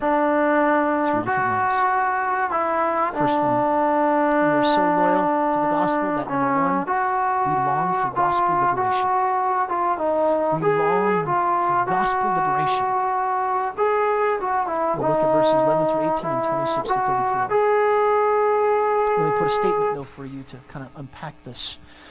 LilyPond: \new Staff \with { instrumentName = "trombone" } { \time 4/4 \tempo 4 = 96 d'2 fis'2 | e'4 d'2.~ | d'2 cis'4 fis'4~ | fis'4 f'4 fis'4. f'8 |
dis'4 gis'4 f'4 fis'4~ | fis'2 gis'4 fis'8 e'8 | dis'2 e'4 fis'4 | gis'1 | }